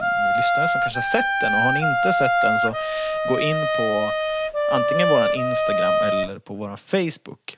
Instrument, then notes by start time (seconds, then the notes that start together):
clarinet
0.00 F5
0.93 G5
1.80 F5
2.72 D#5
4.53 D5
5.35 D#5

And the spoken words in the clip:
ni lyssnare som kanske har sett den och har ni inte sett den så gå in på antingen våran Instagram eller på våran Facebook.